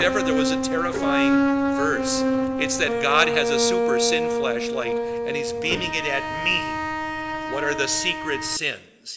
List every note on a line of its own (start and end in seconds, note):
0.00 0.95 C4
0.96 1.90 C#4
1.90 2.85 C4
2.85 5.71 A#3
5.74 8.57 D#4